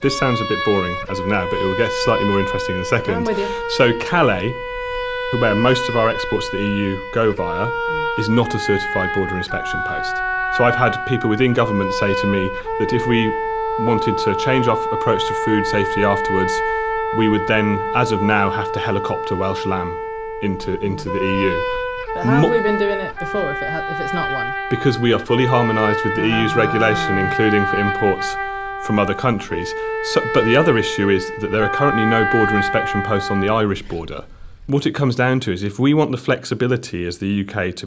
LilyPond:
\new Staff \with { instrumentName = "oboe" } { \time 4/4 \tempo 4 = 57 cis''4 b'2 ais'4 | b'2. ais'4 | gis'4 fis'2 b'4 | a'1~ |
a'1 | b'4 a'4 g'2 | a'4 g'2. | a'2 g'2 | }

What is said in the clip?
This sounds a bit boring as of now, but it will get slightly more interesting in a second. I'm with you. So Calais, where most of our exports to the EU go via, mm. is not a certified border inspection post. So I've had people within government say to me that if we wanted to change our approach to food safety afterwards, we would then, as of now, have to helicopter Welsh lamb into into the EU. But how Mo- have we been doing it before if it ha- if it's not one? because we are fully harmonised with the EU's ah. regulation, including for imports from other countries. So, but the other issue is that there are currently no border inspection posts on the Irish border. What it comes down to is if we want the flexibility as the UK to